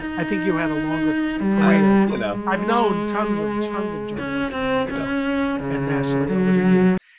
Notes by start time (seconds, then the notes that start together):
0.00 D#4
1.40 G3
2.07 G#3
4.19 C#4
4.51 C4
4.90 C#4
5.59 C#3
6.28 F#3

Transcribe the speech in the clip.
I think you had a longer career. I, you know, I've known tons of tons of journalists in New York yeah. and nationally over the years.